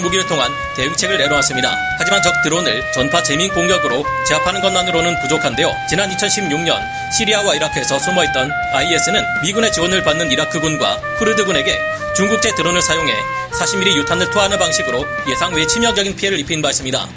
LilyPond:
\new Staff \with { instrumentName = "trumpet" } { \time 4/4 \tempo 4 = 120 cis''2 dis''8 f''8 fis''4 | f''4 dis''2 d''4 | c''4 f''2 g''4~ | g''2. gis''4 |
g''4 f''2 dis''4~ | dis''2 d''4 dis''4 | d''4 c''2 ais'4~ | ais'4 dis''4 d''8 c''8 ais'4 | }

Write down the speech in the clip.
무기를 통한 대응책을 내놓았습니다. 하지만 적 드론 을 전파 재민 공격으로 제압하는 것만으로는 부족한데요. 지난 2016년 시리아와 이라크에서 숨어있던 IS는 미군의 지원을 받는 이라크군과 쿠르드군에게 중국제 드론을 사용해 40mm 유탄을 투하하는 방식으로 예상 외 치명적인 피해를 입힌 바 있습니다.